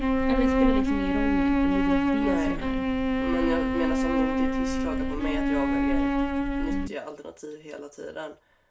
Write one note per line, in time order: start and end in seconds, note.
0.00 0.85 C4
0.85 2.56 C#4
2.60 5.17 C4
5.18 6.88 C#4